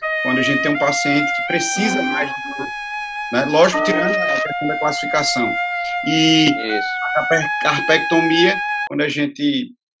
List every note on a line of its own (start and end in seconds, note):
0.02 0.74 D#5
0.74 1.48 F5
1.48 2.22 G5
2.22 3.70 G#5
3.71 4.45 D#5
4.45 6.67 F5
6.68 7.40 F#5
7.40 8.87 G#5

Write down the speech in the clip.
quando a gente tem um paciente que precisa mais de né? Lógico, tirando a questão da classificação. E Isso. a carpectomia, quando a gente